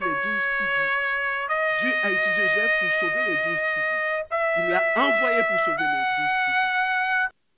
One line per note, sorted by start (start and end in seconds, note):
0.00 1.48 C#5
1.48 4.25 D#5
4.30 5.77 E5
5.77 7.29 F#5